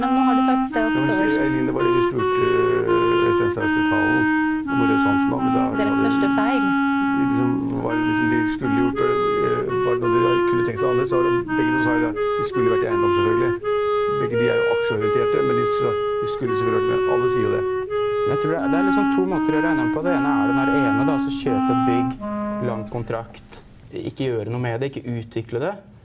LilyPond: \new Staff \with { instrumentName = "clarinet" } { \time 4/4 \tempo 4 = 84 c'4 dis'4. f'8 fis'4 | f'4 dis'4. cis'4 c'8 | cis'2. dis'4 | cis'8 gis'4 fis'8 f'4 fis'8 f'8 |
dis'4 gis'8 fis'8 f'4 gis'4 | ais'4 gis'2 fis'4~ | fis'4 gis'4 cis'4 dis'4 | cis'2 c'4 gis4 | }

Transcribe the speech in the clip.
Men nå har du sagt Ja, men self-storage. Eileen, det var det vi spurte øh, Øystein Strauss Betalen og Moreus Hansen da. Men da Deres Hadde- største feil. de liksom, var det liksom de skulle gjort, og øh, var det noe de kunne tenkt seg annerledes, så var det, begge to sa jo det. De skulle vært i eiendom, selvfølgelig. Begge de er jo aksjeorienterte, men de, de skulle selvfølgelig vært med. Alle sier jo det. Jeg tror det er, det er liksom to måter å gjøre eiendom på. Det ene er den ene, da, altså kjøpe et bygg, lang kontrakt, ikke gjøre noe med det, ikke utvikle det.